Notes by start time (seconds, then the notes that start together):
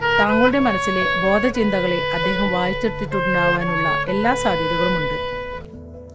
0.00 A#4
0.28 B4
0.51 C#5
1.54 B4
3.10 C5
3.59 C#5
4.07 B4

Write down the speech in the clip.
താങ്കളുടെ മനസ്സിലെ ബോധചിന്തകളെ അദ്ദേഹം വായിച്ചെടുത്തിട്ടുണ്ടാവാനുള്ള എല്ലാ സാധ്യതകളുമുണ്ട്.